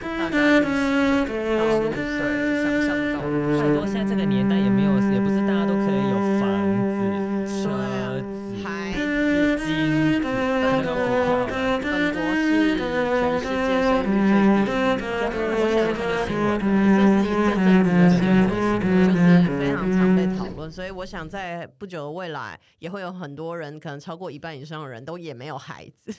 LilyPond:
\new Staff \with { instrumentName = "cello" } { \time 4/4 \tempo 4 = 94 e'8 d'8 cis'4 a4 d'4~ | d'4 d4 g2~ | g1~ | g2 d'4 dis'4 |
c'4 b4 c'8 d'8 dis'4 | b4 c'4 g4 c'8 ais8 | a4 ais8 gis8 g4 gis8 fis8 | f8 fis8 gis8 fis8 f8 cis8 fis4 | }